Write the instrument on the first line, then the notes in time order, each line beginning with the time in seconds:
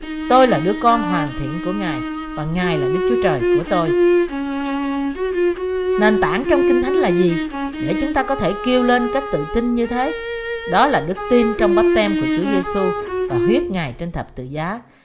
viola
0.02 D#4
0.87 D4
1.29 D#4
2.58 F#4
3.39 F4
3.66 D#4
3.85 F4
4.28 C#4
5.15 F#4
5.33 F4
5.56 F#4
6.45 F4
6.84 F#4
7.07 F4
7.28 D#4
7.50 C#4
7.73 D#4
8.14 G#4
9.83 A#4
11.16 G#4
11.58 F4
12.01 D#4
12.41 C#4
12.63 G#4
13.07 F#4
13.30 F4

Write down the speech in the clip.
Tôi là đứa con hoàn thiện của Ngài và Ngài là Đức Chúa Trời của tôi. Nền tảng trong Kinh Thánh là gì? Để chúng ta có thể kêu lên cách tự tin như thế. Đó là đức tin trong bắp tem của Chúa Giêsu và huyết Ngài trên thập tự giá